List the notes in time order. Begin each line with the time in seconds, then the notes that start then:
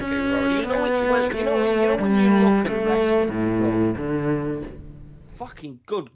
0.00 C#4
0.64 B3
1.32 A3
1.99 G3
2.67 A3
3.28 A2
3.97 D3